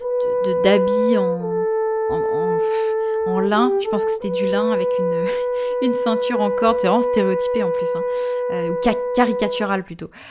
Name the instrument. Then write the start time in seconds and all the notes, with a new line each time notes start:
horn
0.00 B4
1.40 A4
3.53 G4
3.84 A4
4.20 B4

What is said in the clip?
d'habits en en, en, lin. Je pense que c'était du lin avec une, une ceinture en corde. C'est vraiment stéréotypé en plus, hein. euh, ou caricatural plutôt.